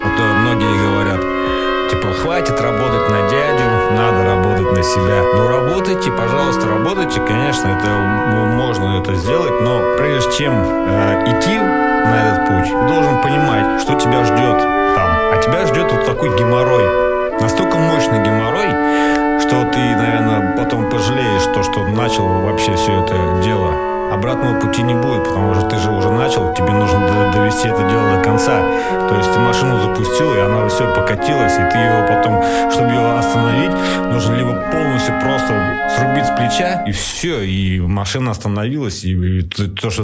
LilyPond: <<
  \new Staff \with { instrumentName = "flute" } { \time 4/4 \tempo 4 = 52 cis''4 dis''4 e''4 fis''4 | dis''4 cis''4 b'2 | d''4 e''4 fis''4 g''4 | fis''4 e''4 d''4 e''4 |
fis''2 gis''4 a''4~ | a''4 gis''4 fis''2~ | fis''2 dis''4 f''4~ | f''4 dis''2 f''4 | }
  \new Staff \with { instrumentName = "oboe" } { \time 4/4 gis'8 ais'8 c''4 cis''2 | b'4 ais'4 fis'2 | b'4. a'4. b'4 | a'8 d''4 cis''8 b'4 a'4~ |
a'2 b'4 cis''4~ | cis''2. b'4 | cis''8 b'8 ais'4 b'8 ais'8 gis'4 | ais'2 gis'2 | }
  \new Staff \with { instrumentName = "clarinet" } { \time 4/4 e'4 fis'4 gis'4 fis'4~ | fis'4. e'8 dis'2 | fis'4 e'4 d'4. e'8 | fis'8. g'16 a'8 g'8 fis'4 e'4 |
d'2. e'4 | fis'4 e'2 dis'4 | cis'4 fis'2 f'8 dis'8 | cis'2 c'4 gis4 | }
  \new Staff \with { instrumentName = "bassoon" } { \time 4/4 cis'2~ cis'8 b8 ais4 | b4 fis4 b,2 | b4 cis'4 c'4 b8 cis'8 | d'4 a4 b4 cis'4 |
d'4 cis'4 b4 a4~ | a8 gis8 cis'8 b8 a8 ais8 b4 | ais4 fis4 b8 gis8 cis'8 b8 | ais8 gis8 fis4 gis4 cis4 | }
>>